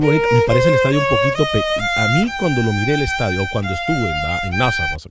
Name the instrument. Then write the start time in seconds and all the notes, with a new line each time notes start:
violin
0.02 A#4
0.47 C5
0.91 C#5
1.35 D#5
1.79 F5
2.26 G5
3.62 F5
4.51 G5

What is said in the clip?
bonita. Me parece el estadio un poquito. A mí, cuando lo miré el estadio, o cuando estuve en, en NASA, pas-